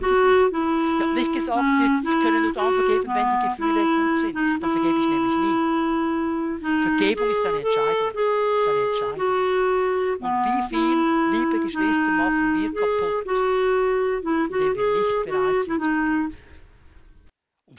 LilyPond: \new Staff \with { instrumentName = "clarinet" } { \time 4/4 \tempo 4 = 118 fis'4 e'2 cis'4 | e'4 fis'4 b4 e'4~ | e'8 dis'8 e'2.~ | e'4 dis'4 gis'4 a'4 |
gis'2 fis'2 | b4 e'2 dis'4~ | dis'4 gis'4 fis'2 | e'8 fis'8 gis'4 fis'8. e'16 dis'4 | }